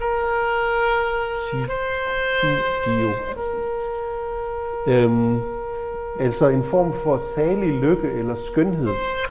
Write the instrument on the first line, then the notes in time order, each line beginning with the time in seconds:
oboe
0.00 A#4
1.68 C5
3.36 A#4
8.85 C5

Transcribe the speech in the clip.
Titudio. Øhm, Altså en form for salig lykke eller skønhed.